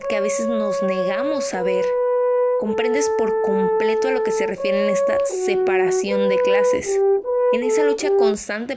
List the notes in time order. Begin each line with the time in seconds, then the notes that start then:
0.00 C#5
1.54 B4
2.65 A4
4.56 C#5
5.30 F#4
6.07 B4
6.84 G4
7.24 B4
7.61 A4
8.00 G4